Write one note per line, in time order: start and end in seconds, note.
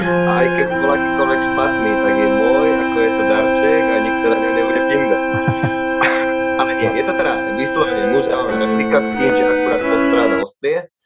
0.00 0.65 F3
0.00 0.67 F4
0.00 9.16 C5
0.00 0.67 G#5
0.68 7.83 C4
0.68 9.13 E4
0.68 8.49 G5
7.83 8.48 B3
8.49 9.14 A3
8.49 9.80 F#5
9.13 9.79 B3
9.13 9.78 D#4
9.13 10.13 B4
9.80 10.43 C#4
9.80 10.43 E4
9.80 10.43 E5
10.13 10.43 A#4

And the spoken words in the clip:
A aj keby bol akýkoľvek špatný, tak je môj, ako je to darček a nikto na ňom nebude pindať. Ale nie, je to teda vyslovene muzeálna replika s tým, že akurát postráda ostrie,